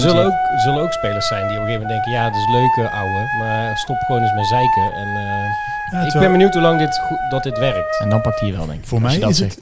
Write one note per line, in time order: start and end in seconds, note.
0.00 0.24 E5
0.24 0.76 F#5
0.76 1.79 E5
1.82 2.05 F#5
2.05 2.30 G#5
2.31 2.82 A5
2.82 3.85 G#5
3.86 4.38 F#5
4.38 4.89 A5
4.90 5.91 G#5
5.91 7.46 F#5
7.48 8.51 D#5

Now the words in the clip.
zullen Ook, er zullen ook spelers zijn die op een gegeven moment denken... ja, dat is leuke ouwe, maar stop gewoon eens met zeiken. En, uh, ja, ik ben benieuwd hoe lang dit, dat dit werkt. En dan pakt hij je wel, denk ik. Voor mij is het...